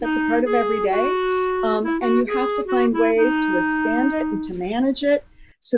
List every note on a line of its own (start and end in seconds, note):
0.00 0.43 D#4
0.43 0.88 G#4
0.89 1.79 F#4
1.80 1.99 E4
1.99 2.22 F#4
2.26 2.65 G#4
2.65 2.88 F#4
2.91 3.13 E4
3.14 4.50 D#4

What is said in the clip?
It's a part of every day, um, and you have to find ways to withstand it and to manage it so